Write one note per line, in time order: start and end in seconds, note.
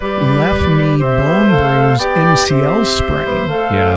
0.00 0.99 G3
0.00 1.49 G4
0.00 0.98 B4
0.00 0.97 D5
0.99 1.23 C4
0.99 1.98 C5
0.99 1.50 E5
1.23 1.47 B3
1.47 1.96 A3
1.47 1.98 A4
1.47 1.98 F5
1.97 2.46 B3
1.97 3.48 G4
1.97 2.48 D5
1.97 2.48 G5
2.48 3.23 C4
2.48 3.96 C5
2.48 3.48 E5
3.24 3.47 B3
3.47 3.96 A3
3.47 3.96 A4
3.47 3.96 F5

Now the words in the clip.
Left knee bone bruise, MCL sprain. Yeah.